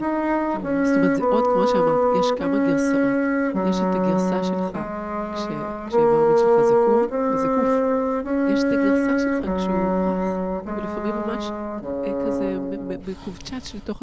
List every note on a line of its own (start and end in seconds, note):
0.00 0.59 D#4
0.63 1.19 C#4
1.19 2.36 B3
2.37 3.53 C#4
3.53 4.71 F#3
4.73 5.90 G#3
5.91 7.09 A#3
7.10 8.24 C4
8.24 9.41 C#4
9.45 10.63 F#3
10.65 11.81 G#3
11.81 12.98 C#3